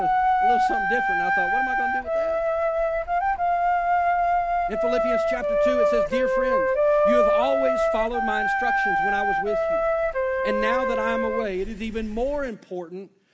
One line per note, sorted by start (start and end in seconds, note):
0.00 0.67 F#5
0.68 2.03 G5
2.03 3.05 E5
3.06 3.20 F5
3.20 3.36 G5
3.37 4.71 F5
4.71 5.38 E5
5.40 6.07 D5
6.10 6.75 C5
6.75 7.41 D5
7.41 8.08 E5
8.13 9.45 G5
9.45 10.12 E5
10.13 11.48 C5